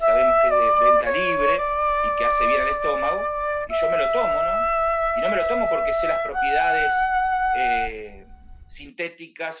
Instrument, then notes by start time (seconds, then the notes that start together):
flute
0.00 E5
0.50 D5
1.05 C#5
1.57 D5
3.69 E5
6.31 F#5